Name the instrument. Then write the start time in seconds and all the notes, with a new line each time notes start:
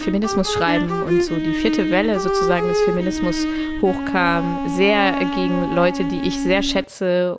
viola
0.00 D#4
0.22 G4
0.44 G#4
0.65 D4
0.88 G4
1.07 F4
1.27 D#4
2.14 G4
2.56 G#4
2.99 D#4
3.84 C#4